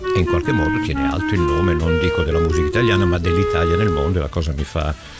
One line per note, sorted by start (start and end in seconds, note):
0.00 0.23 F#4
0.23 0.41 F4
0.41 0.87 D#4
0.91 1.14 C#4
1.15 1.34 D#4
1.34 1.80 F4
1.83 2.28 A#4
2.28 2.49 G#4
2.49 2.71 F#4
2.71 3.17 F4
3.22 4.13 G#4